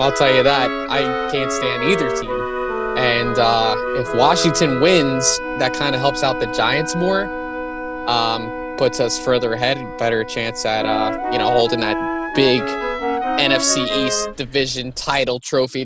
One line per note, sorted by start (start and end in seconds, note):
0.00 0.23 E4
0.00 0.88 G#4
0.00 0.44 B4
0.00 0.90 E5
0.24 0.45 D#4
0.44 0.89 C#4
0.44 0.88 C#5
0.89 1.34 C4
0.89 1.31 A4
0.89 1.34 D#5
0.89 1.33 F#5
1.31 1.60 C#4
1.31 1.76 G#4
1.31 2.25 C#5
1.31 2.22 E5
1.60 1.77 B3
1.77 2.22 A#3
1.77 2.25 G4
2.22 2.67 B3
2.22 3.15 F#4
2.22 12.56 B4
2.22 4.02 D#5
2.67 3.12 A3
3.14 3.56 G#3
3.14 3.57 G#4
3.56 4.01 B3
3.56 3.80 A4
3.82 4.03 F#4
4.02 5.35 E3
4.02 5.37 G#4
4.02 5.36 E5
5.35 10.72 B3
5.35 10.74 D#4
5.35 10.73 F#5
10.73 11.17 C#4
10.73 11.20 E4
10.79 11.17 E5
11.17 11.63 D#4
11.17 11.65 F#4
11.17 11.62 F#5
11.63 12.30 E4
11.63 12.98 G#5
12.30 12.54 D#4
12.30 12.51 F#4
12.51 12.78 C#4
12.51 12.96 G#4
12.51 13.20 E5
12.79 12.99 B3
12.97 13.22 A#3
12.97 13.19 C#4
12.97 13.42 F#5
13.20 13.43 C4
13.20 13.40 D#4
13.20 13.42 D#5
13.40 13.88 C#4
13.40 13.62 E4
13.40 13.88 C#5
13.40 13.65 E5
13.65 13.87 F#4
13.65 14.33 D#5
13.88 14.33 G#3
13.88 14.32 G#4
13.88 14.33 C5